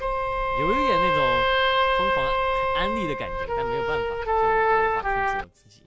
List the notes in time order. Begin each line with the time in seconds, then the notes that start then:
0.00 C5
3.47 A#4
4.26 A4
5.03 G4